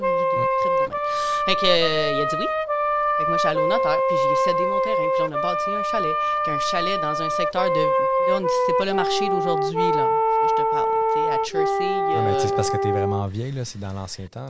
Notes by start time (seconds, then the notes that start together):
0.00 C5
0.90 D5
1.79 D#5
2.66 D5
3.53 C5
5.32 D5
7.54 C5
8.40 B4
8.86 G4
9.72 A4
11.49 G4